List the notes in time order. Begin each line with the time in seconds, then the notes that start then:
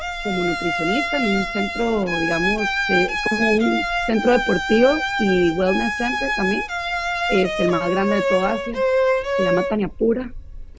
0.00 F5
2.06 G#5
2.57 G5
3.08 G#5
3.60 F5
4.13 G5
5.65 G#5
6.68 F5
7.44 D#5
7.69 C#5
8.73 C5
9.23 C#5